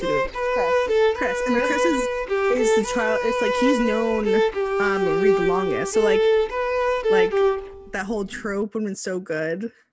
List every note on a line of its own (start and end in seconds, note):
0.00 0.28 C5
0.34 0.88 B4
0.88 1.14 A4
1.14 2.27 B4
2.28 2.56 G4
2.57 2.83 A4
2.83 4.23 B4
4.24 4.52 A4
4.53 5.93 G4
5.93 6.49 A4
6.49 7.03 B4
7.03 7.31 A4
7.31 7.59 G4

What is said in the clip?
who do it? Chris. Chris and Chris. Chris is is the child. It's like he's known um read the longest. So like like that whole trope would have been so good.